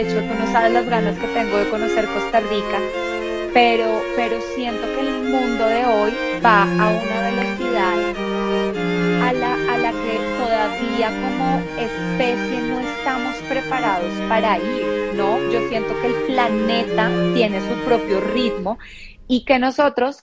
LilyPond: <<
  \new Staff \with { instrumentName = "violin" } { \time 4/4 \tempo 4 = 103 f''2 fis''4 f''4 | dis''4 f''8 dis''8 cis''2 | dis''4 f''4 g''4 gis''4 | g''4 f''4 dis''4 f''4 |
g''4 f''2. | g''2 f''4 g''8 f''8 | dis''4 c''4 cis''4 ais'4 | c''4 d''4 dis''4 c''4 | }
  \new Staff \with { instrumentName = "violin" } { \time 4/4 a'8 ais'8 c''8 a'8 ais'4 gis'8 ais'8 | c''2 ais'2 | gis'2 ais'8 c''8 cis''4~ | cis''4 c''4 ais'4 gis'4 |
g'4 c''4 ais'2~ | ais'1~ | ais'4 gis'2 g'4 | gis'2 ais'4. gis'8 | }
  \new Staff \with { instrumentName = "viola" } { \time 4/4 c'4 f'8 dis'8 cis'8 dis'8 f'8 g'8 | gis'8 fis'8 f'2. | dis'4 cis'4. dis'8 f'4 | ais4 f'4 g'4 d'4 |
dis'2 d'8 c'8 d'4 | dis'2 d'16 dis'16 d'8 dis'8 d'8 | dis'2 f'4 dis'4~ | dis'4 f'4 dis'2 | }
  \new Staff \with { instrumentName = "cello" } { \time 4/4 f8 g8 a8 f8 ais8 c'8 cis'4 | gis4 a4 ais2 | c'4 cis'4 ais4 f4 | g4 gis4 g4 f4 |
dis4 gis4 ais8 gis8 g8 f8 | dis8 f8 g8 dis8 ais4 dis4 | g4 gis4 cis4 dis4 | gis8 g8 f4 g8 dis8 gis4 | }
>>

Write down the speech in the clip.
hecho, tú no sabes las ganas que tengo de conocer Costa Rica, pero, pero siento que el mundo de hoy va a una velocidad a la, a la que todavía como especie no estamos preparados para ir, ¿no? Yo siento que el planeta tiene su propio ritmo y que nosotros